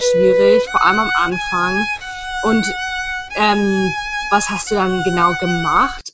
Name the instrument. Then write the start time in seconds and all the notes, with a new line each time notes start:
violin
0.00 B4
0.66 F#5
1.31 G#5
2.00 F#5
3.29 G#5
4.66 F#5